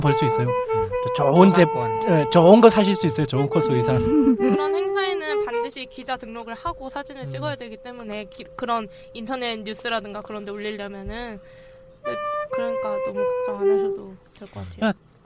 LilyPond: \new Staff \with { instrumentName = "saxophone" } { \time 4/4 \tempo 4 = 137 a'4 b'8 a'8 b'4 a'4~ | a'2.~ a'8 gis'8 | a'2 g'2 | gis'8 ais'8 c''2.~ |
c''1~ | c''1~ | c''2.~ c''8 d''8~ | d''8 c''4. b'4 g'4 | }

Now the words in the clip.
벌수 있어요. 저 좋은 제. 예, 좋은 거 사실 수 있어요. 좋은 코스 의상. 그런 행사에는 반드시 기자 등록을 하고 사진을 음. 찍어야 되기 때문에 기- 그런 인터넷 뉴스라든가 그런 데 올리려면은 그러니까 너무 걱정 안 하셔도 될것 같아요. 야,